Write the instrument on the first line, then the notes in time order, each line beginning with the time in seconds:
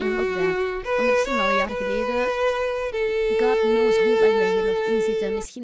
violin
0.00 F#4
0.84 B4
1.25 C#5
1.68 B4
2.92 A4